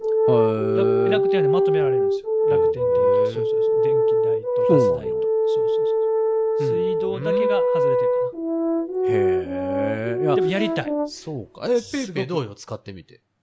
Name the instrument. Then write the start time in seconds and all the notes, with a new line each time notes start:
horn
0.00 A4
0.56 G4
2.23 A4
2.75 B4
3.33 A4
4.43 B4
5.02 A4
7.21 B4
8.33 E4
8.87 F#4
9.43 C#4
10.03 F#4
10.54 E4
10.85 D4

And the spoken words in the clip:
あ。ー楽楽天はね、まとめられるんですよ。楽天電気。そうそうそう。電気代とガス代と。そうそうそう。うん水道だけが外れてるかな。へえ。いやで、もやりたい。そうか。え、ペイペイどうよ使ってみて。